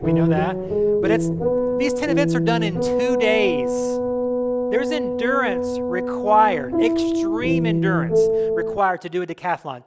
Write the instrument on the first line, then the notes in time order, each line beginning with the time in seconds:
tuba
0.03 E3
0.34 F#3
0.69 G#3
1.02 E3
1.39 B3
2.05 E3
2.75 B3
6.72 E4
7.43 E3
8.08 A3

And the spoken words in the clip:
We know that. But it's these 10 events are done in 2 days. There's endurance required, extreme endurance required to do a decathlon.